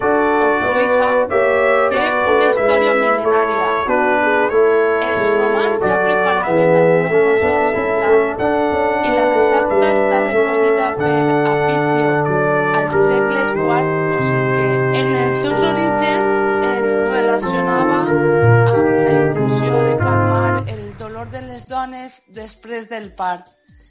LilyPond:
<<
  \new Staff \with { instrumentName = "trumpet" } { \time 4/4 \tempo 4 = 93 d''2 e''4 d''4 | e''4 cis''4 b'4 cis''4~ | cis''4 d''4 e''2~ | e''4 fis''2 e''4~ |
e''4 fis''2 d''4 | ais'4 c''2. | ais'2. a'4 | ais'4 g'4 gis'4 f'4 | }
  \new Staff \with { instrumentName = "horn" } { \time 4/4 a'4 b'4 cis''4 b'4~ | b'4 a'4 fis'8 gis'8 a'4~ | a'2 gis'4 a'4~ | a'2 b'2 |
a'1 | g'1~ | g'2 d'8 dis'8 f'4~ | f'4 dis'2. | }
  \new Staff \with { instrumentName = "trombone" } { \time 4/4 fis'2 g'4 fis'4 | e'2 d'4 e'4~ | e'4 fis'4 b4 cis'8 d'8 | e'8 cis'8 d'2. |
cis'4 d'2.~ | d'4 dis'2. | d'2 ais4 c'4 | ais2 gis8 ais8 c'4 | }
  \new Staff \with { instrumentName = "tuba" } { \time 4/4 d'4 b4 ais4 b8 a8 | gis4 a4 b4 a4 | gis4 fis4 e4 a8 b8 | cis'8 a8 d'8 cis'8 b8 a8 g4 |
a4 d2 fis4 | g4 dis4 c2 | g2. f8 dis8 | d8 ais,8 dis8 d8 c4 gis,4 | }
>>